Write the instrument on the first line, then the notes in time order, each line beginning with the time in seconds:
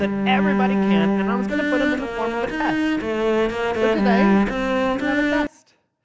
cello
0.00 G3
1.49 D4
1.98 A#3
2.49 D#4
3.01 A3
3.50 A#3
3.75 A3
3.97 G3
4.49 C4
4.99 D4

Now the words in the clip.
that everybody can, and I was to put them in the form of a test. So today, you have a test.